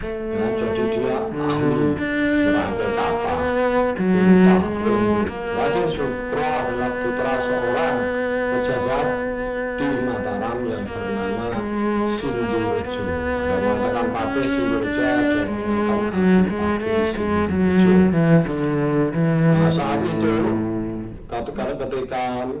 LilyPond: \new Staff \with { instrumentName = "cello" } { \time 4/4 \tempo 4 = 91 a2 d4 d'4 | ais4 b4 fis4 gis4 | ais4 b2.~ | b1~ |
b8 ais4 gis4 ais4 b8~ | b4. cis'4 d'4 gis8~ | gis8 fis8 gis8 a8 gis8 fis4 e8 | d4 e4 a,2 | }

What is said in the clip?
Ya, jadi dia ahli merangkai kata, pintar, lembut. Raden Sukro adalah putra seorang pejabat di Mataram yang bernama Sindurejo. Ada yang mengatakan Patih Sindurejo, ada yang mengatakan Adipati Sindurejo. Nah, saat itu karena ketika